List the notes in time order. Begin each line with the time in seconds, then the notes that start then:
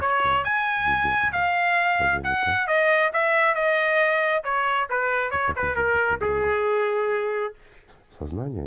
0.00 C#5
0.44 G#5
1.32 F5
2.23 F#5
2.67 D#5
3.13 E5
3.54 D#5
4.44 C#5
4.89 B4
5.31 C#5
5.56 B4
5.75 A#4
6.21 G#4